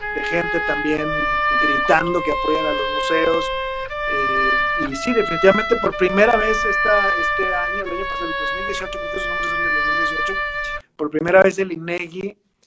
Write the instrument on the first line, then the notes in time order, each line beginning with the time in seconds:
oboe
0.00 G#4
0.97 D5
1.96 C5
3.89 D5
4.91 E5
5.91 D5
7.84 C#5
8.83 D5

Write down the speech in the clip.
gente también gritando que apoyan a los museos. Eh, y sí, definitivamente por primera vez esta, este año, el año pasado, el 2018, creo que esos números son del 2018, por primera vez el INEGI